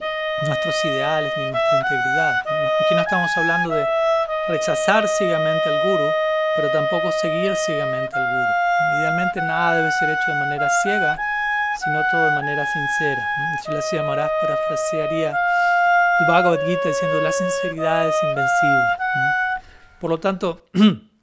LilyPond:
\new Staff \with { instrumentName = "clarinet" } { \time 4/4 \tempo 4 = 98 dis''2~ dis''8 e''8 fis''4 | dis''4 gis''4 e''4 dis''4~ | dis''1~ | dis''4~ dis''16 f''2 fis''8.~ |
fis''4~ fis''16 f''8 fis''8 gis''4 fis''8.~ | fis''16 gis''2 dis''4.~ dis''16~ | dis''4 f''2 cis''4~ | cis''4 dis''4 f''4 fis''4 | }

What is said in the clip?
nuestros ideales ni nuestra integridad. Aquí no estamos hablando de rechazar ciegamente al guru, pero tampoco seguir ciegamente al guru. Idealmente nada debe ser hecho de manera ciega, sino todo de manera sincera. Si la Maharaj parafrasearía el Bhagavad Gita diciendo la sinceridad es invencible. Por lo tanto,